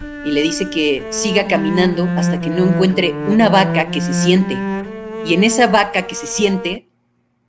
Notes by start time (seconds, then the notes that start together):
0.00 D4
0.99 A3
1.45 G3
1.93 F3
2.40 E3
2.91 D3
3.39 E3
3.87 F3
4.36 G3
4.84 A3
5.80 A#3